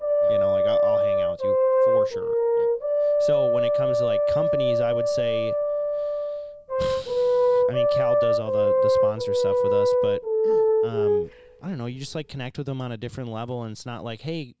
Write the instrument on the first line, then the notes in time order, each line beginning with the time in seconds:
horn
0.00 D5
1.39 C5
2.10 A#4
2.80 D5
6.68 C5
7.06 B4
7.72 D5
8.44 C5
9.16 B4
10.23 A4
10.91 G#4